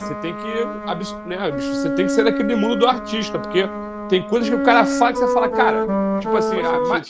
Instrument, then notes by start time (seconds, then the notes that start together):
bassoon
0.00 G#3
1.47 C#4
2.91 G#3
4.38 C#4
5.13 B3
5.50 A3
5.86 G3
6.23 A3
6.59 B3